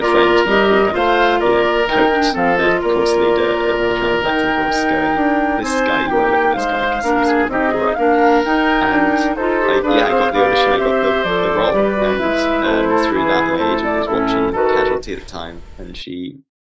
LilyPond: <<
  \new Staff \with { instrumentName = "flute" } { \time 4/4 \tempo 4 = 128 d''4 dis''4 f''4 d''4 | g''4 f''8 dis''8 d''2~ | d''4 g''2. | gis''4 g''4 f''2 |
dis''4 f''4 g''2 | c''4 f''2 e''4 | d''2 e''4 c''4 | b'4 c''8 d''8 a'4 b'4 | }
  \new Staff \with { instrumentName = "oboe" } { \time 4/4 ais'2 c''4 ais'4~ | ais'4 a'4 ais'2~ | ais'1 | c''4 g'4 c''4 ais'8 gis'8 |
g'8 dis'8 ais'2. | a'4 b'8 c''8 d''4 c''4~ | c''4 b'2~ b'8 a'8 | gis'4 a'4 e'4 a'4 | }
  \new Staff \with { instrumentName = "clarinet" } { \time 4/4 f'4 g'4 f'2 | dis'8 d'8 c'8 f'2~ f'8~ | f'4 dis'2.~ | dis'2. d'4 |
dis'8 gis'8 d'4 dis'2 | f'8 g'8 gis'4 g'2 | a'4 g'8 fis'8 e'2~ | e'2 cis'4 fis'4 | }
  \new Staff \with { instrumentName = "bassoon" } { \time 4/4 ais4 g4 a4 ais4 | dis4 f4 ais2 | ais,4 dis4 dis'4 d'4 | c'4 ais4 gis4 ais4 |
c'4 ais4 dis'4 d'4 | dis'4 d'8 c'8 b4 c'4 | f4 g4 gis4 a4 | e4 a4 a,4 dis4 | }
>>